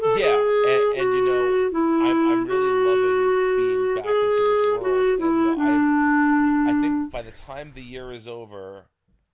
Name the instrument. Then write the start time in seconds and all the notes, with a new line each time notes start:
clarinet
0.00 A4
0.20 G#4
0.95 F#4
1.71 E4
2.46 F#4
4.03 G#4
4.80 F#4
5.18 E4
5.56 D4